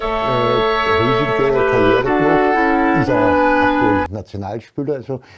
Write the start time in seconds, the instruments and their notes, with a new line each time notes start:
0.00 bassoon A3, clarinet A4, oboe C#5, flute E5
1.54 clarinet G4, oboe B4
2.03 bassoon D4, clarinet F#4, oboe A4, flute F#5
2.53 bassoon C#4, clarinet E4
3.04 bassoon B3, clarinet D4, oboe B4, flute G#5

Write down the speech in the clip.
äh, riesige Karriere gemacht. Ist auch aktuell Nationalspieler, also